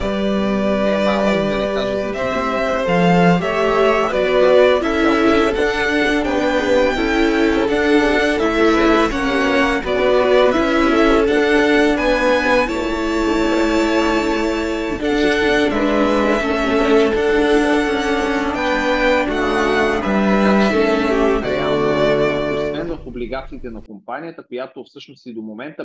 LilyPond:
<<
  \new Staff \with { instrumentName = "violin" } { \time 4/4 \tempo 4 = 84 d''2. e''4 | f''8. e''4 d''4 e''4 fis''16~ | fis''8. g''2 fis''4 e''16~ | e''8. fis''4 d''4 e''4 fis''16~ |
fis''8. gis''4 a''2~ a''16~ | a''4 fis''4 e''2 | fis''2 g''4 fis''4 | e''2 d''2 | }
  \new Staff \with { instrumentName = "violin" } { \time 4/4 b'2. c''4~ | c''8. cis''4 b'4 a'4~ a'16~ | a'8. b'4 a'2~ a'16~ | a'16 b'8 cis''4 b'4. a'8.~ |
a'8. b'4 cis''2~ cis''16~ | cis''4 a'4 b'4 a'4~ | a'2 b'4 fis'4 | b'4 a'8 g'8 fis'2 | }
  \new Staff \with { instrumentName = "viola" } { \time 4/4 g'1 | a'8. g'4 fis'4 e'4 d'16~ | d'4.~ d'16 e'4 d'4 e'16~ | e'8. cis'4 fis'4 e'4 d'16~ |
d'4.~ d'16 e'2~ e'16~ | e'4 d'2 cis'4 | d'1~ | d'4 cis'4 a2 | }
  \new Staff \with { instrumentName = "cello" } { \time 4/4 g2. c'4 | f8. a4 b4 cis'4 d'16~ | d'8. b4 cis'4 d'4 a16~ | a8. ais4 b4 cis'4 d'16~ |
d'8. b4 a2~ a16~ | a4 d'4 gis4 a4 | d'4 cis'4 b4 a4 | g4 a4 d2 | }
>>